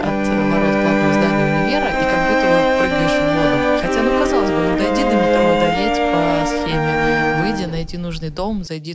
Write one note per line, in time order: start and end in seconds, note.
0.00 1.90 G3
0.00 1.90 D4
0.00 1.93 B4
0.00 4.81 G5
1.90 3.33 C4
1.90 2.87 D#4
1.90 2.89 C5
2.89 3.83 D4
2.89 3.84 D5
3.34 3.81 B3
3.83 4.30 C4
3.83 5.73 D#4
3.83 4.78 G4
4.30 4.78 A#3
4.78 5.73 G#3
4.78 5.72 C5
4.78 6.69 F5
5.72 6.68 A#3
5.72 6.69 D4
5.72 7.62 A#4
6.69 7.67 D#3
6.69 7.65 A#3
6.69 7.65 G5